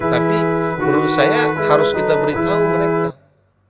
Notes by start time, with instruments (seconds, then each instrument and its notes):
0.00 tuba E3, trombone E4, horn G#4, trumpet B4
0.78 tuba D#3, horn F#4, trombone F#4
1.17 horn A4
1.56 tuba G#3, trombone E4, horn B4
1.94 tuba F#3, trombone D#4, horn A4
2.33 tuba E3, trombone E4, horn G#4